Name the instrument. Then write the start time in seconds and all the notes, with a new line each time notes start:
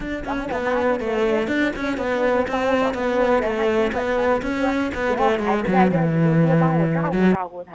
cello
0.00 D4
0.24 C#4
0.51 B3
1.00 A3
1.47 D4
1.75 C#4
1.97 B3
2.47 C4
2.94 B3
3.42 A3
3.92 B3
4.42 C#4
4.94 B3
5.18 A3
5.39 G#3
5.67 F#3
5.91 E3
7.12 F#3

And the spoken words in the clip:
然后我妈就合计，你说这个舅舅帮我找工作，人还挺稳当的，就说以后孩子在这儿，你就多帮我照顾照顾他。